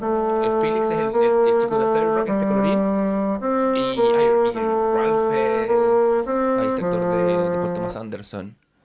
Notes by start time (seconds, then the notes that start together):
0.00 A3
1.12 A#3
1.69 A3
2.26 G3
3.40 C4
3.96 A#3
4.54 A3
5.67 A#3
6.25 C4
6.79 F3